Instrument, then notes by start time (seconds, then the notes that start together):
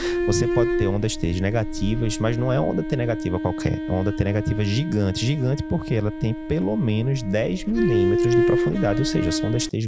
viola
0.00 F4
0.96 D#4
7.75 F4
8.73 D#4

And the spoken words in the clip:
você pode ter ondas T negativas, mas não é onda T negativa qualquer, é onda T negativa gigante. Gigante porque ela tem pelo menos 10 milímetros de profundidade, ou seja, são ondas T